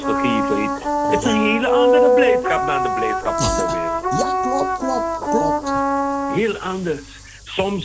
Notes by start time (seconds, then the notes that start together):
0.00 C#4
0.83 D4
1.25 C#4
1.63 B3
2.43 F#4
3.24 E4
4.03 F#4
4.80 E4
5.24 D4
5.61 C#4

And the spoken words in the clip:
gegeven heeft. Het is een hele andere blijdschap dan de blijdschap van de wereld. Ja, klopt, klopt, klopt. Heel anders. Soms